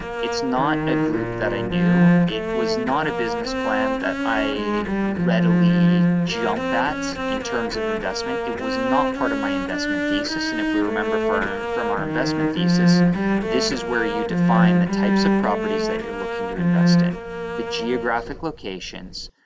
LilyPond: \new Staff \with { instrumentName = "cello" } { \time 4/4 \tempo 4 = 105 ais4 dis4 ais,4 f4 | a4 ais4 c'4 cis'4 | gis8 g8 f2 ais8 c'8 | cis'8 c'8 ais8 a8 ais4 c'4 |
cis'4 d'4 dis'4 a4 | ais4 dis4 f4 g8 a8 | ais4 f4 g4 a4 | ais4 f4 ais2 | }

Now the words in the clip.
It's not a group that I knew. It was not a business plan that I readily jump at in terms of investment. It was not part of my investment thesis. And if we remember from, from our investment thesis, this is where you define the types of properties that you're looking to invest in, the geographic locations,